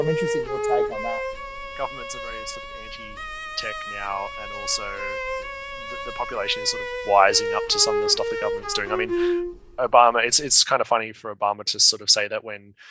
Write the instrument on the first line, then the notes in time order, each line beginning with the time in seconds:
viola
0.00 A#4
0.45 G#4
0.91 C5
1.36 C#5
3.16 D#5
4.08 C#5
4.98 C5
5.43 C#5
6.35 B4
7.27 A#4
7.69 G#4
8.16 A#4
8.62 G#4
8.86 F#4
9.08 F4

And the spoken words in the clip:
I'm interested in your take on that. Governments are very sort of anti tech now, and also the, the population is sort of wising up to some of the stuff the government's doing. I mean, Obama, it's it's kind of funny for Obama to sort of say that when